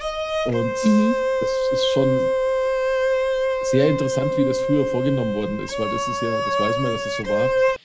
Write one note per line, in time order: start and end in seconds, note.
0.00 0.52 D#5
0.52 5.68 C5
5.68 7.24 C#5
7.25 7.76 C5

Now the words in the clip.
Und mhm. es ist schon sehr interessant, wie das früher vorgenommen worden ist, weil das ist ja, das weiß man, dass es so war.